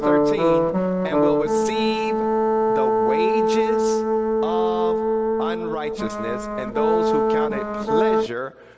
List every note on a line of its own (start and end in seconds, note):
0.00 0.36 D3
0.36 0.72 E3
0.72 1.09 F#3
1.09 1.44 D3
1.44 5.94 A3
5.98 6.73 G#3
6.73 7.48 A3
7.48 7.85 G#3
7.85 8.23 A3